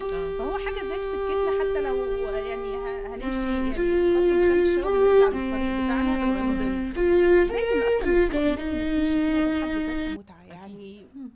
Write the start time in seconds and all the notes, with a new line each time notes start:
0.00 G4
3.19 C4
3.76 F4
4.83 G4
5.32 C4
6.96 F4
7.49 A#4
8.03 F4
8.31 D4
8.57 D#4